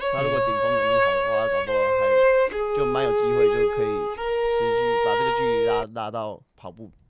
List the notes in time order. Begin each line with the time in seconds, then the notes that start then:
0.00 C#5
1.67 C5
2.52 G#4
4.17 A#4